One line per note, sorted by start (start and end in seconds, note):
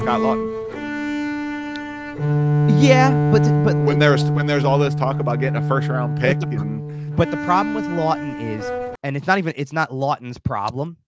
0.00 0.71 A3
0.74 2.17 D4
2.17 7.17 D3
7.17 8.58 D4
8.58 8.94 B3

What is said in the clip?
scott laughton yeah, but but when there's when there's all this talk about getting a first round pick the and but the problem with Laughton is, and it's not even it's not Laughton's problem.